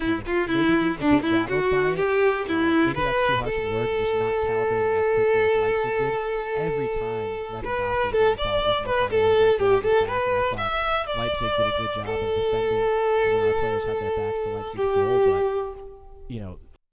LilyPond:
\new Staff \with { instrumentName = "violin" } { \time 4/4 \tempo 4 = 122 e'8 f'8 e'4 d'8 e'8 fis'4 | g'4 e'4 b'4 a'4~ | a'1~ | a'2.~ a'8 b'8~ |
b'8 a'8 d''4 b'8 a'4 g'8 | a'8 b'4 e''4 d''4.~ | d''8 a'2.~ a'8~ | a'2 g'2 | }